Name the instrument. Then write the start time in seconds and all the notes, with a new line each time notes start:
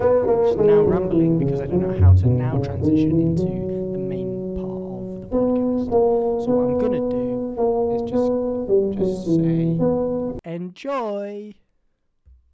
tuba
0.00 B3
0.26 A#3
0.57 G#3
0.86 F#3
1.11 E3
1.39 C#3
1.71 F#3
1.97 F#2
2.23 B2
2.51 C#3
2.81 D#3
3.10 E3
3.36 F#3
5.31 B3
5.90 A#3
6.46 B3
7.57 A#3
8.12 B3
8.68 G3
8.99 F#3
9.26 E3
9.79 B3